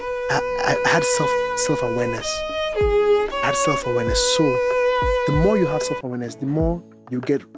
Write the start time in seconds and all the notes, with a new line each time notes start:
0.00 B4
2.20 D#5
2.75 G#4
3.30 C#5
3.83 B4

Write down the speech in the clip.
I, I I had self self awareness. I had self awareness. So the more you have self awareness, the more you get,